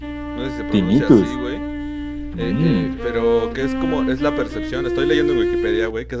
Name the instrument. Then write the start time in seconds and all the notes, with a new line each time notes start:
viola
0.01 D4
2.38 C4
2.97 A#3
3.58 C4
4.19 D4
4.50 D#4
4.73 F4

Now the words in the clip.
No sé si se pronuncia Tinnitus. así, güey. Eh, Mm. eh, pero que es como, es la percepción, estoy leyendo en Wikipedia, güey, que es